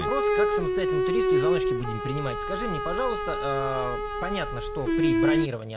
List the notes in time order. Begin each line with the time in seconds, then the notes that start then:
0.00 G#4
0.60 F#4
1.83 G#4
4.86 E4